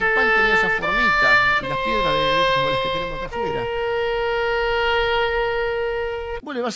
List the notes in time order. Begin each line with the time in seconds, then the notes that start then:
0.00 A4
0.81 D5
1.62 C5
3.31 A#4